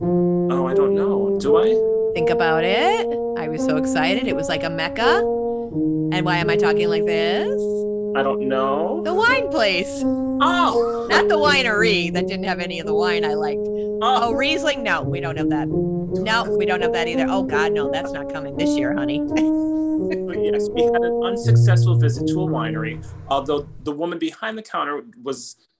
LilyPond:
\new Staff \with { instrumentName = "tuba" } { \time 4/4 \tempo 4 = 84 f4 g4 a4 ais4~ | ais4 c'4 cis'4 ais4 | dis4 gis2.~ | gis4 cis'4 c'4 ais8 gis8 |
fis8 f8 fis4 gis2 | cis'4 cis8 dis8 f8 fis8 gis8 ais8 | c'8 gis8 cis'4 d'4 dis'4 | fis8 gis8 ais4 ais,4 dis4 | }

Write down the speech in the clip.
Oh i don't know. Do i? Think about it. I was so excited. It was like a mecca. And why am I talking like this? I don't know. The wine place. Oh, not the winery that didn't have any of the wine I liked. Oh. oh, Riesling. No, we don't have that. No, we don't have that either. Oh God, no, that's not coming this year, honey. so yes, we had an unsuccessful visit to a winery. Although the woman behind the counter was